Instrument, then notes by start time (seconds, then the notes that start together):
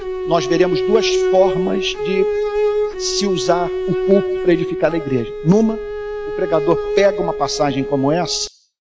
viola
0.00 F#4
1.94 G#4
2.93 F#4
4.87 G#4